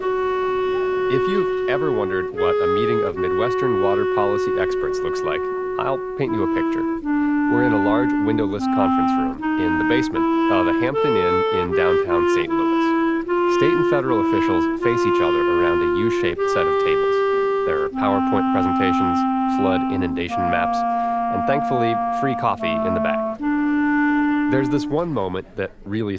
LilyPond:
\new Staff \with { instrumentName = "clarinet" } { \time 4/4 \tempo 4 = 77 fis'2. gis'4 | fis'1 | e'4 d'2 c'4 | dis'4 e'4 a'4 g'8 f'8 |
e'4 f'4 e'4 f'4~ | f'4 g'2 c'4~ | c'2 ais2~ | ais4 a4 d'2 | }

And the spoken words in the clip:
If you've ever wondered what a meeting of Midwestern water policy experts looks like, I'll paint you a picture. We're in a large windowless conference room in the basement of a Hampton Inn in downtown St. Louis. State and federal officials face each other around a U shaped set of tables. There are PowerPoint presentations, flood inundation maps, and thankfully, free coffee in the back. There's this one moment that really